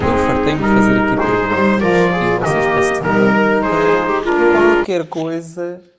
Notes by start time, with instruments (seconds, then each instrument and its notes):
0.00 double bass G#3, saxophone C4, viola D#4, trumpet G#4
0.57 double bass G3, saxophone D#4, trumpet A#4
1.19 double bass G#3, viola G#4, trumpet C5
1.50 double bass G3, viola C5
1.80 double bass F3, saxophone F4, viola A#4, trumpet D5
2.12 viola G#4
2.42 double bass D#3, saxophone A#3, viola G4, trumpet D#5
3.03 double bass G3, saxophone D#4, viola A#4, trumpet A#4
3.62 double bass G#3, viola G#4, trumpet C5
4.08 viola G4
4.23 saxophone D4, viola F4, trumpet A#4
4.37 double bass A#3
4.54 double bass G#3